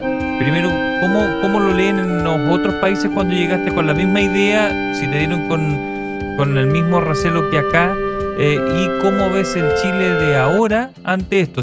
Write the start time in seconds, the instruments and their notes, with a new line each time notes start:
0.00 tuba C4, clarinet D#4 C5, oboe G5
1.02 tuba C#4, clarinet E4 A#4
1.58 clarinet A4
2.07 clarinet D4, tuba D4, oboe F#5
3.10 tuba G3, clarinet B4, oboe G5
6.49 clarinet G4, oboe D5
8.53 tuba C4, clarinet C5, oboe E5
9.06 tuba B3
9.56 tuba A3, clarinet A4, oboe F5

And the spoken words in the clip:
primero, ¿cómo, ¿cómo lo leen en los otros países cuando llegaste con la misma idea? Si te dieron con, con el mismo recelo que acá, eh, ¿y cómo ves el Chile de ahora ante esto?